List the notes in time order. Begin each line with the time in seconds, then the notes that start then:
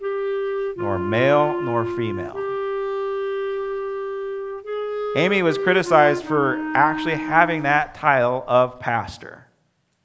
0.00 G4
0.75 F4
2.32 G4
4.63 G#4
5.45 G4
5.82 F4
6.22 D#4